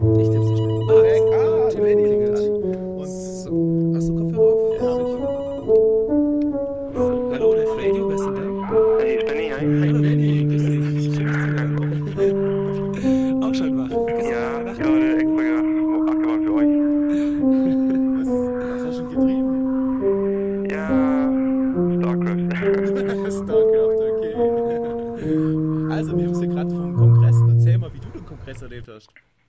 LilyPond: \new Staff \with { instrumentName = "tuba" } { \time 4/4 \tempo 4 = 69 a,4 a4 gis4 fis4 | e4 a8 b8 cis'8 a8 d'8 cis'8 | b8 a8 g4 a4 d4~ | d2 g4 c'4 |
ais4 dis'2 d'4 | c'4 b4 c'4 g4 | c'4 f4 g4 a4 | ais4 dis4 f4 ais,4 | }